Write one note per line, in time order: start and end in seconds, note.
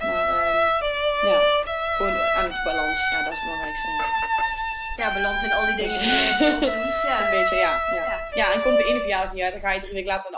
0.00 0.81 E5
0.81 1.64 D5
1.66 2.49 E5
2.50 3.31 F#5
3.31 4.97 A5
4.98 5.81 G5
5.84 6.66 F#5
6.66 8.32 E5
8.32 9.15 D5